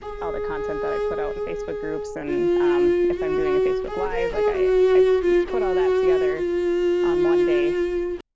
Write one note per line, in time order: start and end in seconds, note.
0.02 2.27 G#4
2.27 3.17 F4
3.17 3.85 F#4
3.87 4.10 G#4
4.11 4.33 A#4
4.33 4.54 G#4
4.54 5.22 F#4
5.22 5.44 F4
5.49 6.36 F#4
6.36 8.17 F4